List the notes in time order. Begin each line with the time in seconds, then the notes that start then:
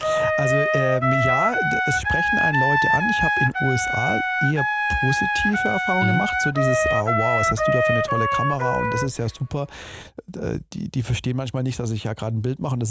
0.00 D#5
1.00 E5
1.52 F#5
2.03 G#5
2.52 A5
2.99 G#5
3.53 F#5
4.55 G#5
5.52 F#5
6.54 D#5
7.05 E5
7.57 D#5
8.07 C#5
8.59 B4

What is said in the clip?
Also ähm, ja, es sprechen einen Leute an. Ich habe in USA eher positive Erfahrungen Mhm. gemacht. So dieses, ah, wow, was hast du da für eine tolle Kamera und das ist ja super. Äh, Die, die verstehen manchmal nicht, dass ich ja gerade ein Bild mache und das